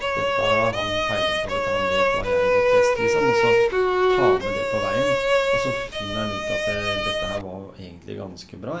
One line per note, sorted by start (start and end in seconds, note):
0.00 0.72 C#5
0.72 1.46 D#5
1.48 2.23 C#5
2.24 2.95 B4
2.95 3.69 A#4
3.71 4.40 F#4
4.40 5.88 C#5
5.92 7.40 D#5